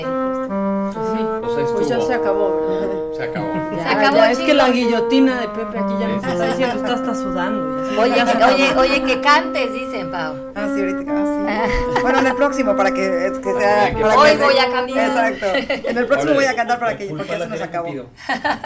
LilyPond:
\new Staff \with { instrumentName = "bassoon" } { \time 4/4 \tempo 4 = 125 c'4 g4 a4 ais4 | dis2. dis'4 | cis'4 c'4 ais4 gis4 | g4 f4 c'2~ |
c'1~ | c'2 cis'4 d'4 | b2 c'2 | b4 a4 b4 c'4 | }